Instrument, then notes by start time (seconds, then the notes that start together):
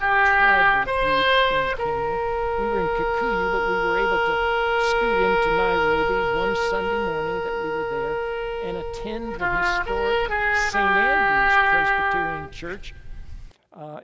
oboe
0.00 G4
0.86 C5
1.78 A#4
9.39 F4
9.85 A#4
10.29 G#4
10.72 G4